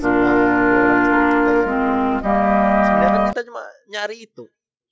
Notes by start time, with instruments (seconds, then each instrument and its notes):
0.00 bassoon A#2, clarinet D4, oboe F4, flute A#4
1.10 bassoon A#3
1.64 bassoon G#3, clarinet C4
2.21 bassoon G3, clarinet A#3, oboe G4, flute D#5